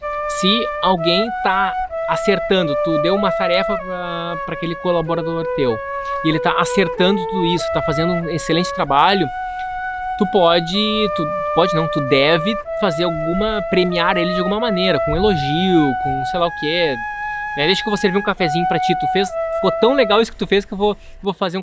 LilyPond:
\new Staff \with { instrumentName = "flute" } { \time 4/4 \tempo 4 = 95 d''4. e''8 fis''4 e''4 | d''4 e''4 cis''2 | b'4 cis''4 b'4 a'4 | e''4 cis''4 fis''2~ |
fis''4 d''2. | e''2 dis''4 e''4 | fis''2 gis''2~ | gis''4 fis''4. e''4. | }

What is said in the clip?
se alguém tá acertando, tu deu uma tarefa para aquele colaborador teu, e ele tá acertando tudo isso, tá fazendo um excelente trabalho, tu pode, tu pode não, tu deve fazer alguma, premiar ele de alguma maneira, com elogio, com sei lá o que, Né? Deixa que eu vou servir um cafezinho para ti. Tu fez, ficou tão legal isso que tu fez que eu vou, vou fazer um